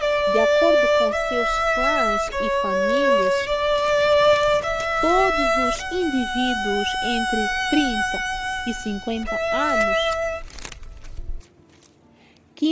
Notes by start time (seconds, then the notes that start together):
0.00 D5
1.12 E5
2.31 C#5
3.46 D5
4.63 E5
5.78 F#5
9.26 E5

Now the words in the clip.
de acordo com seus clãs e famílias, todos os indivíduos entre 30 e 50 anos que